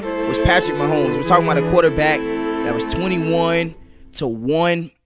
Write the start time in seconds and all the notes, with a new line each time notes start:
0.00 A3 E4 A4 C5
0.61 D3 F4 B4
1.22 E3 E4 G#4
1.49 D4
1.82 A3 C4 E4 A4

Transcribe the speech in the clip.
was Patrick Mahomes. We're talking about a quarterback that was 21 to 1